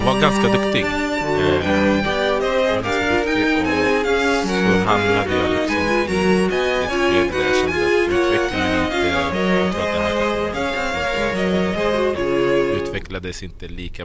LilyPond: <<
  \new Staff \with { instrumentName = "violin" } { \time 4/4 \tempo 4 = 148 ais''2 a''2 | g''2 dis''4 f''4 | g''4 gis''4 f''4 fis''4 | f''4 dis''4 gis''4 ais''4 |
gis''2 fis''4 gis''4 | fis''2 f''4 dis''4~ | dis''2 f''2 | dis''2 cis''2 | }
  \new Staff \with { instrumentName = "violin" } { \time 4/4 d''2.~ d''8 c''8 | b'4 d''4 c''4 ais'4~ | ais'4 gis'2 ais'4 | gis'4 fis'4 b'4 ais'4 |
dis''4 cis''4 b'4 gis'4 | cis''4 dis''4. cis''4. | c''2 cis''2~ | cis''4 c''4 gis'2 | }
  \new Staff \with { instrumentName = "viola" } { \time 4/4 g'2. fis'4 | d'4 g'4. gis'8 g'8 f'8 | dis'2 cis'2 | b8 cis'8 dis'4. f'8 fis'4~ |
fis'4 f'4 fis'4 f'4~ | f'4 dis'4 f'8 gis'8 ais'4 | gis'2. ais'4~ | ais'4 gis'8 fis'8 f'2 | }
  \new Staff \with { instrumentName = "cello" } { \time 4/4 g2 d'4 d4 | g4 b4 c'4 d'4 | dis'4 c'4 cis'4 fis4 | gis8 ais8 b8 ais8 gis4 fis4 |
b4 cis'4 dis'4 f'4 | ais4 c'4 cis'4 fis4 | gis2 cis'8 c'8 ais8 gis8 | fis4 gis4 cis2 | }
>>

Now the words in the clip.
var ganska duktig. Ehm, jag var ganska duktig och så hamnade jag liksom i, i ett skede där jag kände att utvecklingen inte, jag tror att det här kanske var runt 14-årsåldern däromkring, utvecklades inte lika